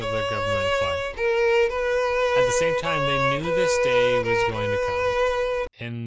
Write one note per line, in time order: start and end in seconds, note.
0.00 1.13 C#5
1.17 1.69 A#4
1.69 2.82 B4
2.83 3.39 C#5
3.43 4.23 B4
4.23 4.51 A#4
4.53 5.67 B4